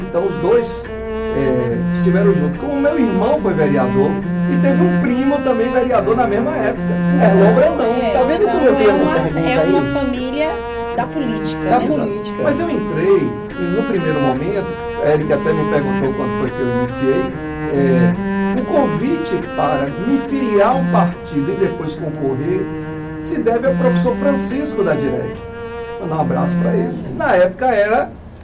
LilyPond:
\new Staff \with { instrumentName = "cello" } { \time 4/4 \tempo 4 = 71 ais4 a4 f4 ais4 | g4 f4 c'4 c4 | f4 ais4 c'4 cis'4 | ais4 dis4 gis2 |
cis'8 c'8 ais4 gis8. g16 gis8 b8 | c'8 dis8 f8 g8 gis8 ais8 c'8 ais8 | gis8 f8 ais4 dis2 | f8 g8 a4 ais4 f4 | }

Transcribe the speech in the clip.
Então os dois é, estiveram juntos. Como meu irmão foi vereador, e teve um primo também vereador na mesma época, Erlon Brandão. é, Tá vendo então como eu fiz é essa uma, pergunta É uma aí? família da política, Da né? política. Mas eu entrei, e no primeiro momento, que Eric até me perguntou quando foi que eu iniciei, é, o convite para me filiar a um partido e depois concorrer se deve ao professor Francisco da Direc. Vou mandar um abraço para ele. Na época era